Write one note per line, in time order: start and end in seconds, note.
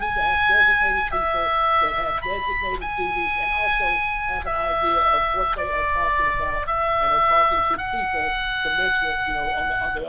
0.00 1.11 G#5
1.11 2.21 E5
2.21 2.77 B5
2.81 4.45 G#5
4.45 5.57 E5
5.57 6.66 D5
6.66 7.77 E5
7.77 9.99 F#5